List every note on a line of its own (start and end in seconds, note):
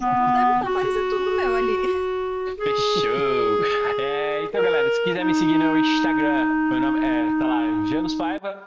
0.01 0.63 B3
0.63 2.57 F#4
2.57 4.51 G#4
4.52 5.17 A#4
5.17 8.38 D#4